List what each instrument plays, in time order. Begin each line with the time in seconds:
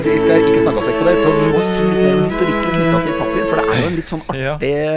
0.00 cello A2, viola C#4, violin E4 A4
0.76 cello A3, viola E4, violin A4 C#5
1.16 cello G#3
1.54 cello F#3, viola F#4, violin D#5
2.29 cello G#3, viola E4, violin B4 E5
2.68 cello E3
3.04 cello A3, violin C#5
3.46 violin A4